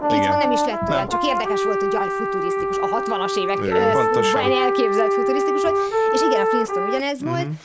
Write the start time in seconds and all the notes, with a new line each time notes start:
0.00 D4
0.71 E4
1.10 F4
1.44 G4
3.70 A4
4.42 G4
5.91 A4
6.68 G4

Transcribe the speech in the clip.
Itthon nem is lett olyan, Nem. csak érdekes volt, hogy jaj, futurisztikus. A 60-as évek olyan elképzelt futurisztikus volt. És igen, a Flintstone ugyanez volt, Mhm.